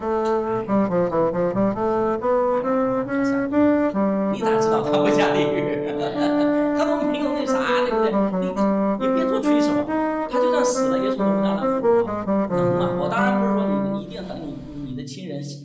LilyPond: \new Staff \with { instrumentName = "bassoon" } { \time 4/4 \tempo 4 = 137 a4. g8 f8 e8 f8 g8 | a4 b4 c'4 cis'4 | d'4 g4 a4 d4~ | d2 d'2~ |
d'4 c'8 b8 a8 g8 fis8 g8~ | g8 c'4 d'4 dis'4 b8~ | b8 c'4 g4 c'8 ais8 gis8 | g8 f4. g2 | }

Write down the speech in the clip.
哎呀，我丈夫现在。完了完了，他下地狱了！你咋知道他不下地狱？他都没有那啥，对不对？你你别做吹手啊！他就算死了，耶稣能不能让他复活啊？能吗？我当然不是说你一定等你你的亲人